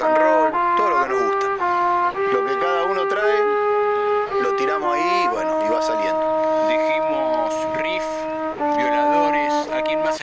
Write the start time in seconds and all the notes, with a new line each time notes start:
0.01 D#4
0.53 F4
1.07 G4
1.59 F4
2.14 G4
3.20 G#4
4.30 G4
4.82 F4
5.35 D#4
8.58 D4
9.66 D#4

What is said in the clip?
and roll, todo lo que nos gusta. Lo que cada uno trae, lo tiramos ahí y bueno, y va saliendo. Dijimos riff, violadores, ¿a quién más